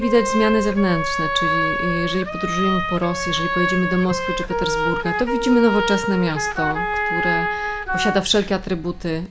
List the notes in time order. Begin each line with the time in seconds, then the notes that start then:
0.00 C5
0.75 C#5
2.25 D#5
3.00 C#5
4.07 C5
4.49 A#4
5.04 G#4
5.26 A#4
6.35 G#4
6.55 F#4
6.74 G#4
7.86 F#4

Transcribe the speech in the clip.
widać zmiany zewnętrzne, czyli jeżeli podróżujemy po Rosji, jeżeli pojedziemy do Moskwy czy Petersburga, to widzimy nowoczesne miasto, które posiada wszelkie atrybuty